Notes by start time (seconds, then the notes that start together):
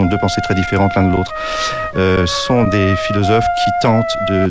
0.01 F5
1.28 D#5
1.92 C#5
2.55 D#5
3.20 F5
3.83 E5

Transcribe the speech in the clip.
ont deux pensées très différentes l'un de l'autre, euh, sont des philosophes qui tentent de